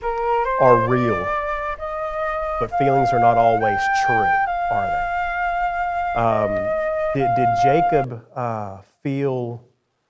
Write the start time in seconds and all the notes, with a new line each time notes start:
0.02 A#4
0.44 C5
0.87 D5
1.78 D#5
2.70 F5
3.59 G5
4.46 F5
6.27 D#5
7.18 F5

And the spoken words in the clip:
are real, but feelings are not always true, are they? Um, did, did Jacob uh, feel